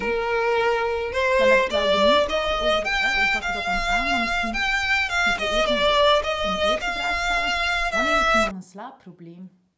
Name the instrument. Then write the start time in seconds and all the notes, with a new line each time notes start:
violin
0.00 A#4
1.12 C5
1.70 D5
2.29 D#5
2.84 G5
3.41 F5
4.53 G5
5.09 F5
5.38 D#5
5.66 D5
6.23 D#5
6.81 F5
7.91 E5